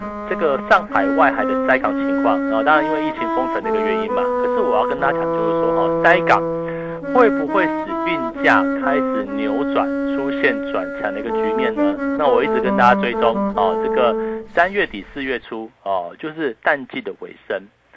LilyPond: \new Staff \with { instrumentName = "bassoon" } { \time 4/4 \tempo 4 = 133 gis2 cis'4 c'4 | cis'2 dis'4 e'4 | a4 b2 e4~ | e2.~ e8 cis'8~ |
cis'8 dis'4 e'4 cis'4 c'8~ | c'8 cis'2.~ cis'8~ | cis'4 a4 d'8 cis'8 b8 a8 | g4 a8 g8 a2 | }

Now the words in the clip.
这个上海外海的塞港情况然后。当然，因为疫情封城的一个原因嘛。可是我要跟大家讲，就是说哈，塞港会不会使运价开始扭转，出现转强的一个局面呢？那我一直跟大家追踪哦，这个三月底四月初哦，就是淡季的尾声。